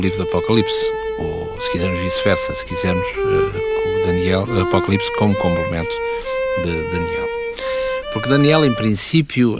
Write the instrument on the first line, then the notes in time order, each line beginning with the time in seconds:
violin
0.01 A4
1.56 B4
1.77 C5
2.68 B4
3.14 G4
3.53 A4
4.47 F4
4.89 A#4
5.29 C5
5.78 A#4
6.23 C5
6.66 A#4
7.58 C5
8.03 D5